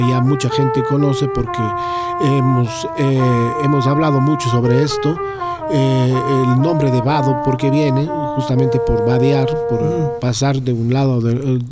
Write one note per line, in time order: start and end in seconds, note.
0.00 0.24 F4
0.25 0.49 G4
0.49 0.97 A4
0.97 1.45 G4
1.45 2.65 F4
2.65 3.13 E4
3.18 4.63 F4
4.63 4.87 A#4
4.89 5.13 G#4
5.15 5.38 G4
5.38 5.59 F4
5.59 6.08 D#4
6.13 6.58 F4
6.58 7.07 D#4
7.10 7.59 D4
7.59 8.04 D#4
8.04 8.53 D4
8.53 10.24 A#3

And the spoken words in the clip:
ya mucha gente conoce porque hemos, eh, hemos hablado mucho sobre esto. Eh, el nombre de Vado, porque viene justamente por vadear, por pasar de un lado de-